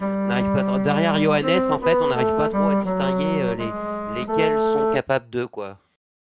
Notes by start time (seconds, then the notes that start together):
0.00 G3
1.41 C4
1.81 B3
2.14 A3
2.52 G3
2.84 F#3
3.57 G#3
4.27 A3